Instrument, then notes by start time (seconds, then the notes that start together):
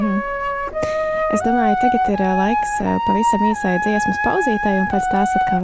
flute
0.00 C#5
0.72 D#5
1.40 F#5
2.12 G#5
2.84 A#5
3.53 G#5
4.90 F#5